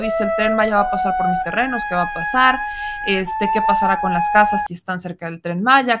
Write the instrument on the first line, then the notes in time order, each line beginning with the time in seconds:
flute
0.00 E5
0.74 F#5
1.43 G#5
3.25 A5
3.95 G#5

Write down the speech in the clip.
Dice el tren Maya va a pasar por mis terrenos, ¿qué va a pasar? Este, ¿qué pasará con las casas si están cerca del tren Maya?